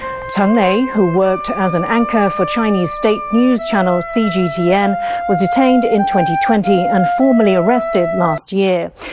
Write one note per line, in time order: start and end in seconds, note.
0.00 1.20 C5
1.23 3.57 D5
3.57 4.77 E5
4.80 5.97 F5
5.97 6.57 G5
6.63 7.19 F5
7.19 8.38 E5